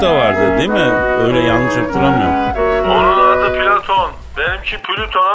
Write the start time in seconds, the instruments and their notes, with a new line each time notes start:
0.00 bassoon G#3, clarinet B3, oboe G#4, flute E5
0.33 bassoon A#3, clarinet C#4
0.64 bassoon B3, clarinet D#4, oboe F#4, flute D#5
0.97 clarinet F#4
1.28 bassoon E3, clarinet E4, oboe G#4, flute C#5
1.62 clarinet D#4
1.88 bassoon F#3, clarinet C#4, oboe A#4, flute F#5
2.20 bassoon G#3, oboe B4
2.53 bassoon A#3, clarinet F#4, oboe C#5, flute E5
2.83 bassoon F#3, oboe A#4
3.12 bassoon B3, oboe B4, flute D#5